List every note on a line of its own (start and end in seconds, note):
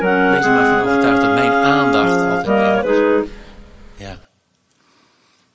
0.00 0.41 F#3
0.00 0.40 C#4
0.00 0.40 A#4
0.00 0.84 F#5
0.40 0.81 G#3
0.40 0.81 C4
0.40 2.42 G#4
0.81 2.01 C#3
0.81 2.44 C#4
0.81 2.46 F5
2.01 2.41 F3
2.43 2.83 G3
2.43 2.84 A#3
2.43 2.84 A#4
2.43 2.75 D#5
2.75 2.81 C#5
2.81 3.23 G#3
2.81 3.24 D#4
2.81 3.24 G#4
2.81 3.22 B4